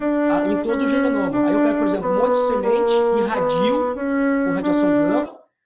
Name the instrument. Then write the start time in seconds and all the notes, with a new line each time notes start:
bassoon
0.00 D4
0.67 C#4
1.31 D4
2.01 B3
2.63 A#3
3.31 B3
3.95 C#4
4.61 D4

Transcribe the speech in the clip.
em todo o genoma. Aí eu pego, por exemplo, um monte de semente, irradio com radiação gama,